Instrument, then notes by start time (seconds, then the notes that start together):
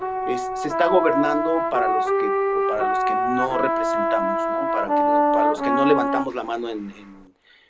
trombone
0.00 F#4
0.69 E4
1.74 F#4
2.06 G4
2.79 F#4
3.49 E4
4.87 D4
5.57 C#4